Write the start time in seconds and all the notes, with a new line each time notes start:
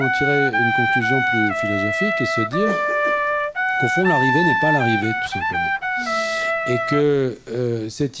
0.00 F#5
0.52 G5
1.01 F#5
1.49 E5
2.52 D5
3.54 F#5
4.04 A5
4.79 G5
5.03 F#5
5.31 G5
5.40 A5
5.53 G5
5.81 F#5
6.05 E5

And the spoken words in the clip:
en tirer une conclusion plus philosophique et se dire qu'au fond, l'arrivée n'est pas l'arrivée, tout simplement et que euh, cette